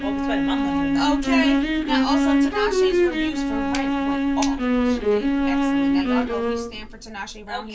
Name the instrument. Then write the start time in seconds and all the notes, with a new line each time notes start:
viola
0.00 C#4
1.23 C4
1.42 C#4
1.62 D#4
1.88 C4
2.07 C#4
2.51 G#4
2.70 F#4
2.91 F4
3.11 D#4
3.32 C#4
4.58 B3
5.02 G#3
5.21 C#4
6.05 B3
6.28 A#3